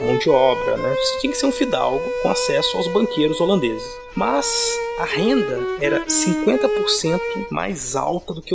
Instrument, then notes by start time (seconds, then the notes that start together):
violin
0.00 A4
0.27 B4
0.75 C5
1.23 B4
4.13 A#4
5.10 G#4
5.55 F#4
5.83 E4
6.06 D#4
6.51 G#4
7.04 A#4